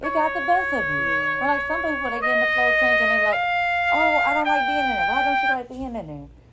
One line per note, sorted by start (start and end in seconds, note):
0.03 2.21 C#5
2.21 3.31 D#5
3.31 4.42 F5
4.44 5.56 G5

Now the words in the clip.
It got the best of you. Yeah. Or like some people, they get in the float tank and they're like, "Oh, I don't like being in there. Why don't you like being in there?"